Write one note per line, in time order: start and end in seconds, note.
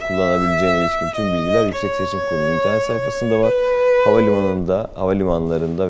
0.00 1.13 E5
1.13 1.71 D#5
1.72 3.42 C#5
3.42 4.58 B4